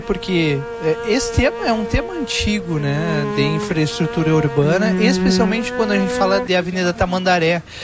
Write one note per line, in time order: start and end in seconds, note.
0.00 2.77 A#3
2.77 3.69 G#3
3.72 4.62 A#3
4.62 5.53 F#3
5.53 6.46 B3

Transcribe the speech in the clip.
Porque é, esse tema é um tema antigo, né, de infraestrutura urbana, especialmente quando a gente fala de Avenida Tamandaré.